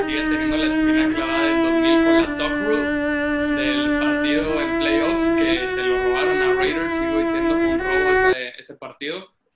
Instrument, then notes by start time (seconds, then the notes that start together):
cello
0.00 D#4
1.13 E4
2.24 D4
4.46 E4
5.56 F#4
6.68 E4
7.79 F#4